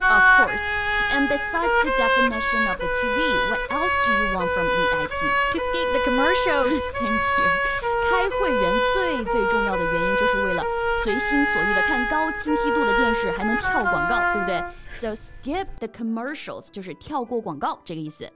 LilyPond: \new Staff \with { instrumentName = "oboe" } { \time 4/4 \tempo 4 = 130 fis'4 gis'2~ gis'8 ais'8 | c''4 cis''4 b'2 | cis''4. b'4. cis''4 | b'2. cis''4~ |
cis''4 ais'4 b'2 | ais'4 b'2 ais'4 | gis'2. ais'4~ | ais'4 gis'8 fis'8 f'2 | }